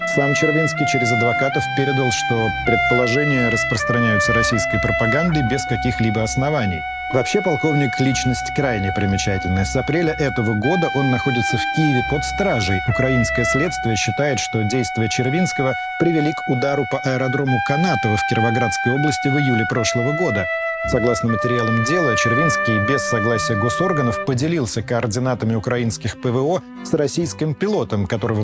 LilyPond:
\new Staff \with { instrumentName = "trumpet" } { \time 4/4 \tempo 4 = 79 e''4 f''4 g''4. f''8 | e''4 d''4 e''4 fis''4~ | fis''1~ | fis''2 g''2 |
fis''4 e''4 fis''2~ | fis''2. g''4~ | g''4 fis''4 e''2 | d''1 | }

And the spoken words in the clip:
Сам Червинский через адвокатов передал, что предположения распространяются российской пропагандой без каких-либо оснований. Вообще полковник– личность крайне примечательная. С апреля этого года он находится в Киеве под стражей. Украинское следствие считает, что действия Червинского привели к удару по аэродрому Канатово в Кировоградской области в июле прошлого года. Согласно материалам дела, Червинский без согласия госорганов поделился координатами украинских ПВО с российским пилотом, которого